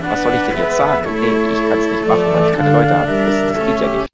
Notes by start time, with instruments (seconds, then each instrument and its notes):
0.00 double bass B3, cello D4, viola B4, flute F#5
0.53 double bass G#3, cello B3, flute E5
1.03 double bass A3, cello E4, viola A4, flute C#5
2.02 double bass F3, cello A3, flute D5
2.29 double bass E3
2.54 double bass D3, cello D4, flute F5
3.06 double bass G3, viola A#4, flute E5
3.54 double bass A3, cello C#4, viola A4
3.83 viola G4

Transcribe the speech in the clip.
Was soll ich denn jetzt sagen? Nee, ich kann es nicht machen, weil ich keine Leute habe. Das, das geht ja nicht.